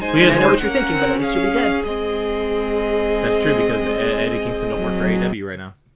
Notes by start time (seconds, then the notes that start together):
0.00 G#3 D#4 C5 G#5
0.57 A#3 C#4 A#4 F#5
0.92 C4
1.20 C#4 G#4 F5
1.83 G#3 C4 D#5
4.77 F#3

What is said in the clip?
But I know what you're thinking, but at least you'll be dead. That's true because Eddie Kingston don't work for AEW right now.